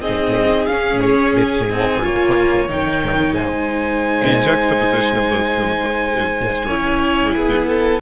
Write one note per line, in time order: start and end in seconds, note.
0.00 0.67 C4
0.00 0.68 D#4
0.00 2.00 G#4
0.00 0.66 D#5
0.66 1.68 C#4
0.66 0.99 F5
1.01 1.34 C#5
1.35 2.68 G#5
1.69 2.03 C4
1.69 2.01 D#4
2.01 2.68 A#3
2.01 2.67 F4
2.01 3.37 C#5
2.67 3.35 D#3
2.67 6.67 D#4
2.67 3.34 G5
3.34 6.67 G#3
3.34 6.66 C5
3.34 8.00 G#5
6.66 7.34 C#4
6.66 8.00 E4
6.66 7.33 C#5
7.35 8.00 B3
7.35 7.67 G#4
7.67 8.00 A4